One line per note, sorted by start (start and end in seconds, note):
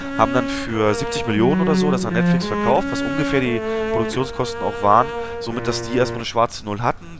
0.00 0.68 C#4
0.70 1.34 A#3
1.34 2.03 F#3
2.10 2.41 F3
2.41 2.75 G#3
2.75 3.43 C#4
3.43 4.12 A3
4.14 5.50 A#3
5.50 6.19 A#2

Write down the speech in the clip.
haben dann für 70 Millionen oder so das an Netflix verkauft, was ungefähr die Produktionskosten auch waren, somit, dass die erstmal eine schwarze Null hatten.